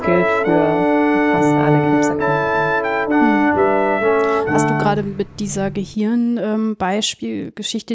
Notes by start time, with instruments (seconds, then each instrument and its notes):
0.00 tuba C#4, trombone E4, horn A4, trumpet E5
0.44 tuba D4, trombone D4, trumpet F#5
1.37 tuba D3
1.83 tuba D4
2.18 tuba C#4, trombone E4, trumpet A5
2.83 trumpet G5
3.06 tuba D4, trombone D4, trumpet F#5
3.54 tuba G3, horn B4, trumpet E5
3.99 tuba A3, trombone C#4, horn A4
4.45 tuba D3, trombone A3, trumpet F#5